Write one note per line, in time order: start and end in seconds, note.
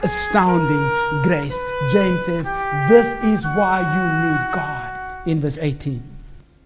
0.00 0.46 G#4
0.46 1.45 A#4
1.49 2.43 B4
2.43 3.42 G4
3.42 5.38 F#4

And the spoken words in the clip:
astounding grace. James says, This is why you need God in verse 18.